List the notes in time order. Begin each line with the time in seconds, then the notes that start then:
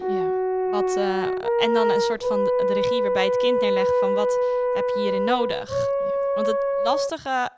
0.00 F#4
1.43 A#4
2.21 B4
5.68 C#5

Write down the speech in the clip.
Ja. Wat, eh, en dan een soort van de, de regie weer bij het kind neerleggen van wat heb je hierin nodig. Ja. Want het lastige